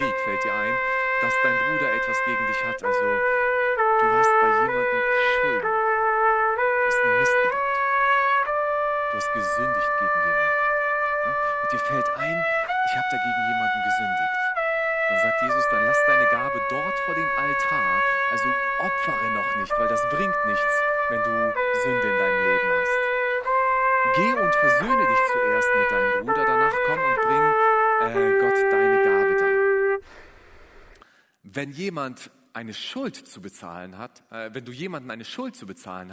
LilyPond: \new Staff \with { instrumentName = "trumpet" } { \time 4/4 \tempo 4 = 64 c''2. b'4 | a'4 b'4 a'4 b'4 | cis''4 d''2.~ | d''4 e''8 fis''2 e''8~ |
e''8 d''4 cis''2~ cis''8~ | cis''4 d''2 b'4~ | b'4 c''4 d''8 c''8 b'4 | a'8 b'16 c''16 a'4 g'2 | }